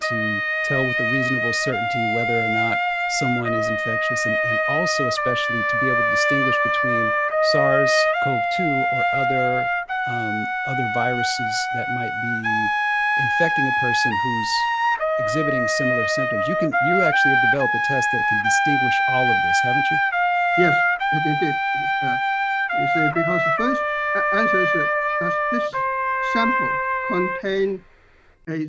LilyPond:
\new Staff \with { instrumentName = "trumpet" } { \time 4/4 \tempo 4 = 70 dis''2 f''2 | dis''2 d''2~ | d''8 dis''4 f''2 fis''8~ | fis''2~ fis''8 gis''4.~ |
gis''8 ais''4 dis''2 f''8 | g''8 gis''4 g''2 f''8~ | f''8 g''2 f''8 e''8 d''8~ | d''2 c''2 | }